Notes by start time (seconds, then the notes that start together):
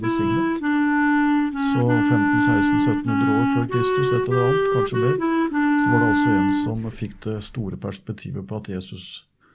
0.00 E4
0.60 D4
1.52 C#4
1.86 D4
3.04 C#4
3.68 F#4
4.27 G4
4.91 F#4
5.18 E4
5.50 D4